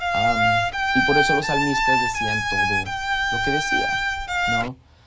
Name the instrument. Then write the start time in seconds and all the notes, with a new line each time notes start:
violin
0.00 F5
0.72 G5
1.42 A5
2.13 G#5
2.85 G5
4.27 F5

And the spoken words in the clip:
y por eso los salmistas decían todo lo que decían. ¿no?